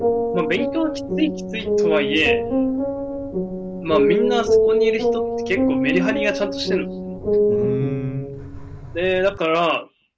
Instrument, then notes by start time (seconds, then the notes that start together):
tuba
0.00 A#3
0.56 C#4
1.09 F#3
1.64 G#3
2.24 A#3
2.49 C4
2.77 C#4
3.32 F#3
3.90 G#3
4.46 A3
4.98 A#3
5.56 C4
6.11 C#4
6.65 F#3
7.24 G#3
7.80 C#3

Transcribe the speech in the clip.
まあ勉強はきついきついとはいえ、まあみんなそこにいる人って結構メリハリがちゃんとしてるの。うん。ん。で、だから、